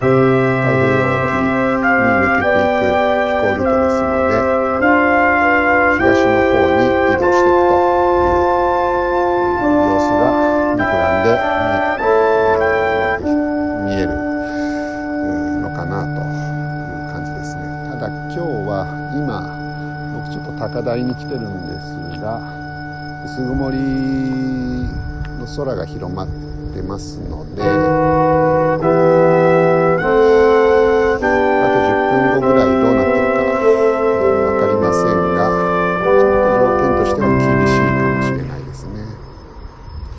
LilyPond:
<<
  \new Staff \with { instrumentName = "trumpet" } { \time 4/4 \tempo 4 = 50 e''4. f''8 g''4 e''4 | f''4 g''4 a''2~ | a''4 g''4 a''8 g''8 fis''4~ | fis''1~ |
fis''1~ | fis''1 | e''4 fis''4 g''4 e''4~ | e''4 d''2 c''4 | }
  \new Staff \with { instrumentName = "horn" } { \time 4/4 c''2 d''4 c''4~ | c''8 b'8 c''2. | d''4 e''4 cis''4 a'4~ | a'1~ |
a'1~ | a'2. b'4 | g'4 a'4 g'2 | a'2 g'8 f'8 e'4 | }
  \new Staff \with { instrumentName = "trombone" } { \time 4/4 g'1 | f'4 g'4 f'2~ | f'4 e'8 d'8 e'4 d'4~ | d'1~ |
d'1~ | d'2. fis'4 | b4 c'4 d'4 c'4~ | c'2 b4 g4 | }
  \new Staff \with { instrumentName = "tuba" } { \time 4/4 c4 c'4 b4 c'4 | d'4 e'4 f'2 | d'4 cis'4 a4 d'4~ | d'4 d2.~ |
d1~ | d2. dis4 | e4 a4 b4 c'8 b8 | a8 g8 f4 g4 c4 | }
>>